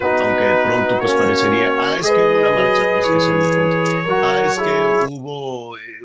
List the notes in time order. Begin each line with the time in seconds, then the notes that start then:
0.00 B3 D#4 F#4 B4
1.00 A#3 C#4 C#5
2.01 G#3 G#4 B4 D#5
2.55 F#3
3.03 E3 C#5
4.04 F#3 F#4 A#4
4.57 E4 G#4